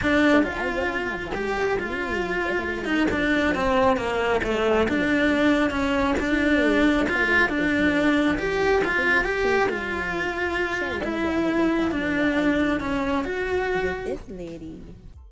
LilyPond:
\new Staff \with { instrumentName = "cello" } { \time 4/4 \tempo 4 = 136 d'4 f'2 g'4 | f'2~ f'8 dis'8 d'4 | c'4 ais4 a4 d'4~ | d'4 cis'4 d'2 |
f'4 d'2 g'4 | f'4 g'4 f'2~ | f'4 e'2 d'4~ | d'4 cis'4 fis'2 | }